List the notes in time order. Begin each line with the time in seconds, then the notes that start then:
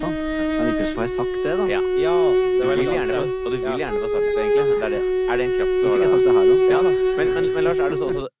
0.00 D#4
0.94 F#4
3.87 G#4
4.82 F#4